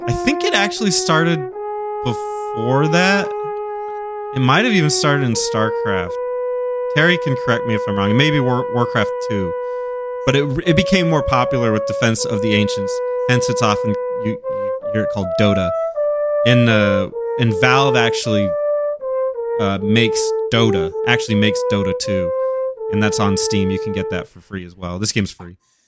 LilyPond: \new Staff \with { instrumentName = "horn" } { \time 4/4 \tempo 4 = 79 f'4 fis'4 gis'2~ | gis'2 fis'4 ais'4 | b'1~ | b'2 cis''2 |
b'2. c''8 d''8 | e''4 d''4 c''8 ais'8 a'4 | d''4 c''8 ais'8 a'4 g'8 a'8 | b'4 c''4 a'2 | }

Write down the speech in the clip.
I think it actually started before that. It might have even started in StarCraft. Terry can correct me if I'm wrong. Maybe War- Warcraft 2. But it it became more popular with Defense of the Ancients. Hence it's often you, you hear it called Dota. In uh in Valve actually uh makes Dota, actually makes Dota 2 and that's on Steam. You can get that for free as well. This game's free.